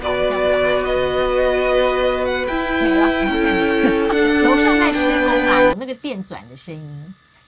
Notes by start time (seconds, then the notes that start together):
0.00 B3 F#4 B4 D5
0.84 D#5
2.24 F#5
2.47 E4 G5
3.27 C#4 A4
4.10 D4 F#5
4.93 B3 B4 G5